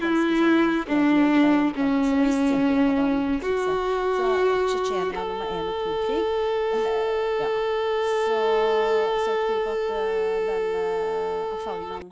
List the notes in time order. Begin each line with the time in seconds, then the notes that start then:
0.00 E4
0.87 D4
1.75 C#4
3.42 F#4
5.14 A4